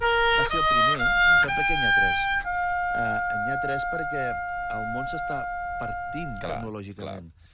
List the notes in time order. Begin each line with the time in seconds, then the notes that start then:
0.00 A#4
0.49 D#5
0.98 F5
1.47 G5
2.44 F5